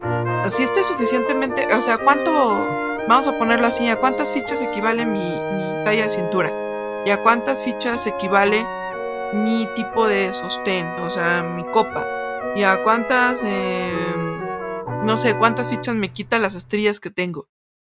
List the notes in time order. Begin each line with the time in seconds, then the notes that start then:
0.00 A#2 D4 F4 A#4
0.24 D#4 C5
0.48 A#3 F4 A#4 D5
0.97 A3 C5
1.24 D#4
1.45 A#3 D4 F4 D5
1.96 C4 G4 C5 D#5
2.47 D4 F4 A#4 F5
2.95 D#4 G5
3.21 D4
3.44 C4 C5
3.73 A#3
3.95 G#3 F5
4.46 A#3 D4 A#4
4.95 D#3 D#4 G5
5.92 G#3 C5 G#5
7.92 C#4 F4 C#5
8.43 F#3 F#4 A#5
8.92 A#3 F#5
9.90 B3 B4 D#5
11.66 E5
11.90 A#3 C#5 F#5
12.40 B3 B4 D#5
12.89 G#3 G#4 E5
13.14 A#3
13.37 B3 F#4 D#5
13.61 C#5
13.88 E3 G#4
14.37 F#3 F#4 A#4
14.60 E4
14.86 B2 D4 F#4 B4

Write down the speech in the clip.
si estoy suficientemente, o sea, ¿cuánto, vamos a ponerlo así, a cuántas fichas equivale mi, mi talla de cintura? ¿Y a cuántas fichas equivale mi tipo de sostén, o sea, mi copa? ¿Y a cuántas, em, no sé, cuántas fichas me quita las estrellas que tengo?